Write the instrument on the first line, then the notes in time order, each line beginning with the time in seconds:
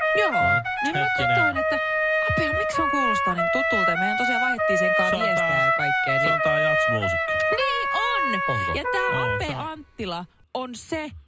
trumpet
0.00 D#5
0.31 F5
0.64 F#5
0.76 G#5
0.92 F#5
1.21 F5
1.55 D#5
2.73 C#5
3.36 E5
3.94 F#5
4.57 D#5
5.19 E5
5.79 F#5
6.08 E5
6.38 D#5
7.01 E5
7.27 D#5
7.58 C#5
8.83 B4